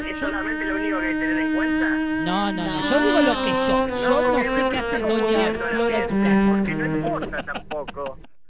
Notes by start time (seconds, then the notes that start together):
0.00 D#4
2.80 D4
3.34 C4
3.89 B3
4.44 C4
4.74 A#3
4.99 A3
5.54 A#3
6.09 G3
6.67 D#3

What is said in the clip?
¿Es Yo- solamente lo único que hay que tener en cuenta? No, no, no, No, Yo digo lo que yo. no. Yo no sé qué hace Doña Flora en su casa. Porque no importa tampoco.